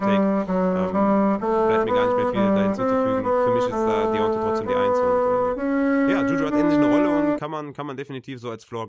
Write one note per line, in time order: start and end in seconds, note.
0.00 0.44 G3
0.47 0.92 F#3
0.92 1.38 G3
1.40 1.86 A3
1.86 2.32 B3
2.33 2.77 G3
2.77 3.23 C4
3.23 3.69 B3
3.70 4.62 A3
4.64 5.56 B3
5.56 6.48 C#4
6.49 7.39 D4